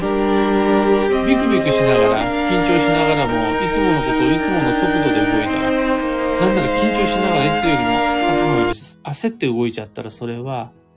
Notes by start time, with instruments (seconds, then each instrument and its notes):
0.00 cello G3, viola D4, violin G4 A#4
1.08 cello C4, viola C4, violin D#5
1.64 viola G#4, violin C5
2.16 cello A#3, viola D4, violin A#4 F5
3.25 viola D#4, violin G5
3.31 cello D#4
4.39 cello D4
5.44 cello C4, violin C5
5.99 cello A#3
6.53 cello G#3, violin F5
7.62 cello A#3, viola D4, violin A#4
8.21 violin F4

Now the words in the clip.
ビクビクしながら、緊張しながらも、いつものことをいつもの速度で動いたら、なんなら緊張しながらいつよりも、いつもより焦って動いちゃったら、それは